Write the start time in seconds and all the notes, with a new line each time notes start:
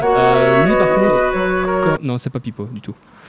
0.00 A#3 F#4 C#5 F#5
0.33 E5
0.65 B3 D#5
1.01 B4
1.32 F#3 C#5
1.66 A#4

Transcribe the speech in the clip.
Lui, par contre. Non, c'est pas Pipo du tout.